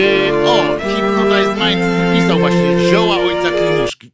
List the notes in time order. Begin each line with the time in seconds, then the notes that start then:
0.00 D3 A3 F4 D5
0.78 G3 A#3 G4 E5
1.55 F3 C4 A4 F5
2.34 F4 C5
3.12 A#3 A#4 D5
3.52 G#4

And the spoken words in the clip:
o, Hypnotized Mind wpisał właśnie zioła ojca Klimuszki.